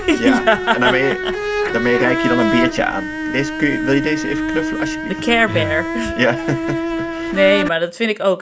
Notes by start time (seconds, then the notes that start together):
0.00 F#4
1.33 G#4
1.68 F#4
2.03 E4
2.69 D#4
5.36 E4
7.34 D4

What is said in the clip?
Ja, en daarmee, daarmee reik je dan een beertje aan. Deze, kun je, wil je deze even knuffelen, De alsjeblieft? Care Bear. Ja, Nee, maar dat vind ik ook.